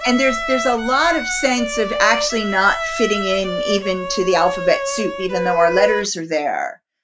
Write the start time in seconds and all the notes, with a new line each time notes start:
0.00 E5
0.77 F#5
1.56 D5
2.29 E5
3.43 D5
3.81 C#5
5.28 B4